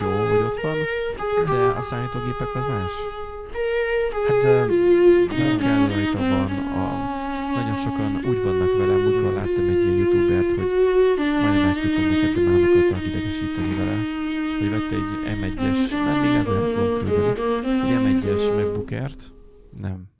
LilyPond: \new Staff \with { instrumentName = "viola" } { \time 4/4 \tempo 4 = 102 gis'4 ais'4 gis'8 g'8 gis'4~ | gis'2 ais'4 gis'4 | f'4 dis'8 cis'8 dis'8 c'8 cis'4~ | cis'2 fis'2 |
f'2 fis'4 d'4 | dis'4 f'4 dis'2~ | dis'2~ dis'8 c'8 d'4 | ais4 gis8 ais8 c'4 gis4 | }